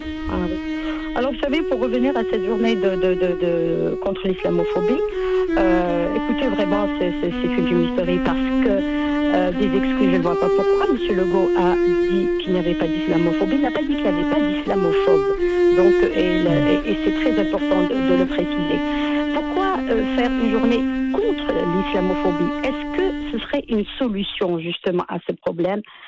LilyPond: \new Staff \with { instrumentName = "viola" } { \time 4/4 \tempo 4 = 82 dis'2 fis'2~ | fis'2 gis'4 fis'8 e'8 | d'2 b4 c'4 | d'4 c'4 g'4 f'4~ |
f'4 dis'2 d'4 | g'4 f'4 dis'8 d'8 dis'4 | d'8 c'8 d'2 c'4~ | c'4 d'2. | }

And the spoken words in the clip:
Ah Alors, vous savez, pour revenir à cette journée de, de, de, contre l'islamophobie, euh, écoutez, vraiment, c'est une fumisterie parce que euh, des excuses, je ne vois pas pourquoi. Monsieur Legault a dit qu'il n'y avait pas d'islamophobie, il n'a pas dit qu'il n'y avait pas d'islamophobe. Donc, et, et, c'est très important de, de, le préciser. Pourquoi euh, faire une journée contre l'islamophobie? Est-ce que ce serait une solution justement à ce problème?